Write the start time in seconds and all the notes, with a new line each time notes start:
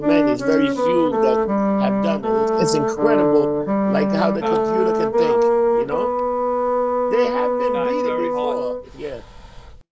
0.00 D4
0.38 C#4
0.75 B3
1.10 A3
1.46 G3
2.21 A3
2.95 D3
3.66 G3
4.40 A3
5.11 A#3
5.89 B3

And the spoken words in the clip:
many. It's very few that have done it. It's, incredible, like how the No. computer can No. think. You know, they have been No, beaten very hard before. Yeah.